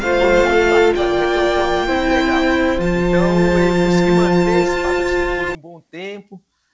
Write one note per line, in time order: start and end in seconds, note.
0.00 0.93 A3
0.00 1.87 F4
0.00 0.49 C5
0.00 0.92 F5
0.49 0.95 A4
0.95 1.87 A#3
0.95 1.87 D5
0.95 2.79 G5
1.87 2.78 C4
1.87 2.78 E4
1.87 5.55 C5
2.78 4.62 F3
2.78 5.55 F4
2.78 5.55 A5
4.62 5.55 F4